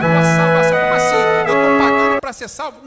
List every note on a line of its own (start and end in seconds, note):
0.00 0.73 E3
0.00 1.11 B4
0.00 0.71 E5
0.00 0.72 G#5
0.71 1.46 B3
0.71 1.45 D#5
0.71 1.45 F#5
1.11 1.46 A4
1.45 2.19 C#4
1.45 2.19 G#4
1.45 2.19 C#5
1.45 2.19 E5